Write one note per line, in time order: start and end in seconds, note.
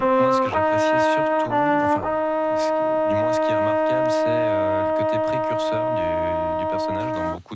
0.00 0.51 C4
0.53 1.50 D#4
1.50 2.01 D4
2.03 7.37 D#4